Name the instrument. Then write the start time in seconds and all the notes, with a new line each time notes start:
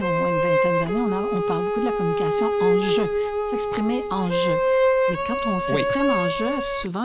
violin
0.00 C5
0.86 G#4
4.29 C5
5.14 C#5